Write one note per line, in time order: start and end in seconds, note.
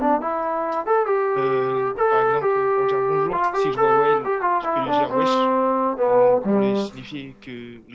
0.00 0.21 D4
0.21 0.86 E4
0.86 1.06 A4
1.06 1.95 G4
1.97 2.41 A4
2.41 3.30 G4
3.32 3.53 F4
3.53 3.75 G4
3.77 4.21 A4
4.24 4.41 G4
4.41 4.63 F4
4.64 4.86 E4
4.86 5.09 D4
5.09 5.97 C4
5.97 6.41 B3
6.44 6.89 G3